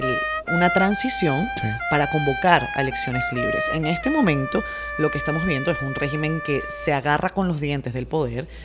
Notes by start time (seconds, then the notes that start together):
0.00 D#5
0.46 F5
0.90 G5
1.79 F5
2.01 G5
2.44 G#5
2.90 G5
3.12 F5
3.35 D#5
3.82 F5
4.02 D#5
4.25 D5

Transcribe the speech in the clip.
una transición para convocar a elecciones libres. En este momento lo que estamos viendo es un régimen que se agarra con los dientes del poder,